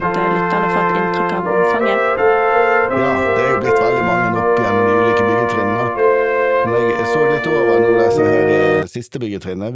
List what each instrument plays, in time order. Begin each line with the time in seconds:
0.00 tuba F3, trombone F4, horn A4, trumpet C5
1.44 tuba A#3, horn A#4, trumpet D5
1.79 trombone G4, horn C5, trumpet E5
2.16 tuba A3, trombone A4, trumpet F5
2.52 tuba A#3
2.89 tuba C4, trombone G4, trumpet E5
3.24 tuba A#3
3.62 tuba A3, trombone F4, trumpet F5
4.00 tuba F3
4.34 tuba A#3, horn A#4, trumpet D5
5.95 tuba A3, horn C5, trumpet C5
6.65 tuba A#3, horn A#4, trumpet D5
7.42 trombone A#3, horn F4
8.10 tuba D#3, horn F#4
8.16 trumpet D#5